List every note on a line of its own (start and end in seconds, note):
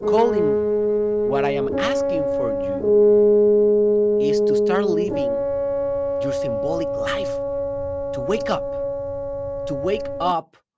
0.01 1.71 G#3
1.72 2.80 C#4
2.80 5.07 G#3
5.09 10.31 C#4